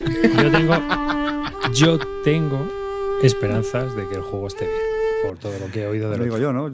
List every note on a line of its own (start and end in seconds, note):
0.02 0.74 E4
0.74 1.50 D4
1.52 4.55 G4
4.55 5.30 A4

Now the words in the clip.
Yo tengo, yo tengo esperanzas de que el juego esté bien. Por todo lo que he oído de Te lo digo yo, ¿no?